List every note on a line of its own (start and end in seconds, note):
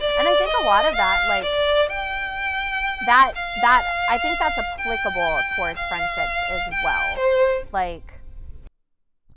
0.00 0.45 D5
0.45 0.93 D#5
0.93 1.41 F5
1.42 1.89 D5
1.89 3.33 G5
3.35 4.77 F5
4.77 5.73 G5
5.76 6.70 F5
6.70 7.15 G5
7.15 7.63 C5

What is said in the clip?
And I think a lot of that, like, that, that, I think that's applicable towards friendships as well. Like,